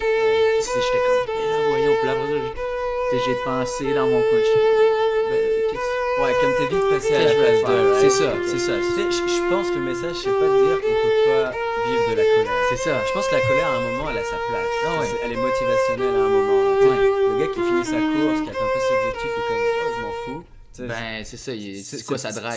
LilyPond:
\new Staff \with { instrumentName = "violin" } { \time 4/4 \tempo 4 = 94 a'4 b'4 a'2 | b'2 a'2~ | a'4 b'4. g'8 a'4 | g'4 f'2. |
g'4 a'4 ais'4 a'8 b'8 | c''2 ais'2 | c''4 g'2~ g'8 f'8 | dis'4 c''4 ais'2 | }